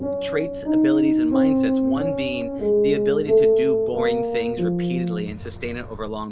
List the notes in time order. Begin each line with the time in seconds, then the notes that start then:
0.00 C#4
0.65 D#4
1.31 C4
1.97 C#4
2.59 G#3
3.27 A3
3.94 A#3
4.57 F3